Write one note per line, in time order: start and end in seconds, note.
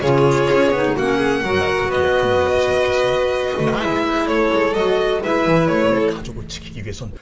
0.00 0.49 C#3
0.00 0.74 F4
0.00 0.96 G#4
0.00 0.94 C#5
0.51 0.71 C#4
0.71 0.94 B3
0.71 0.97 D#4
0.96 1.42 A#3
0.96 1.45 C#4
0.96 1.17 F#4
0.96 1.91 F#5
1.17 1.40 G#4
1.42 1.88 F#3
1.42 3.79 F#4
1.42 1.89 A#4
1.88 3.54 B3
1.88 4.25 B4
1.88 3.80 D#5
3.57 3.79 A3
3.79 4.26 G#3
3.79 4.74 E4
3.79 4.27 E5
4.26 4.49 A3
4.26 5.22 A4
4.26 4.74 C#5
4.52 4.74 G#3
4.74 5.21 F#3
4.74 5.21 F#4
4.74 5.21 D#5
5.22 5.45 G#3
5.22 6.17 E4
5.22 5.93 B4
5.22 5.67 E5
5.45 5.68 E3
5.67 6.16 A3
5.67 6.14 C#5
5.93 6.16 A4